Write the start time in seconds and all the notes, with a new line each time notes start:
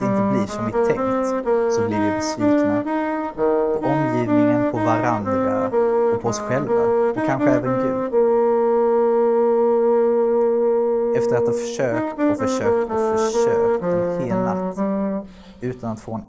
0.00 G3
0.47 G#3
0.71 A#3
0.95 C4
1.44 A#3
1.89 D#4
2.38 D4
2.84 D#4
3.36 D#3
3.80 D#4
4.26 D4
4.74 D#4
5.24 C4
5.71 A#3
6.24 G#3
6.66 A#3
7.15 D#4
7.38 D4
7.64 C4
8.10 A#3
11.90 D#4
12.17 D4
12.37 C4
12.62 A#3
12.88 A3
13.32 A#3
13.80 F3
14.28 F#3
14.75 G3